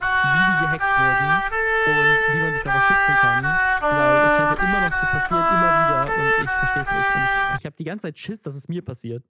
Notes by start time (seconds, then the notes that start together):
0.00 F#4
0.79 G4
1.50 A4
2.66 G4
3.42 F#4
3.80 D4
4.57 G4
4.90 F#4
5.30 E4
6.06 A4
6.45 F#4
6.86 G4